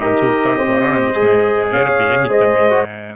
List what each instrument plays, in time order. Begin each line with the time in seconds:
0.00 tuba D#4, trombone G4, horn A#4, trumpet D#5
0.57 tuba C4, horn C5
1.14 tuba G#3, trombone G#4
1.71 tuba C#4, horn C#5, trumpet F5
2.28 tuba G#3, horn C5, trumpet D#5
2.70 trombone F#4